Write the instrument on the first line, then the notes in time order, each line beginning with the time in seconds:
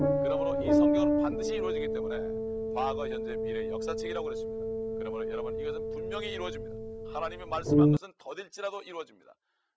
tuba
0.00 C#4
0.67 D4
1.29 A3
7.68 D3